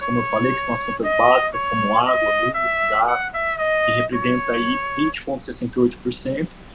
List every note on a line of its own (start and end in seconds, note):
0.00 1.02 C#5
1.02 1.52 D#5
1.52 2.03 C#5
2.05 2.53 D#5
2.53 3.05 E5
3.07 3.32 F#5
3.33 3.58 E5
3.58 4.09 D#5
4.12 5.14 C#5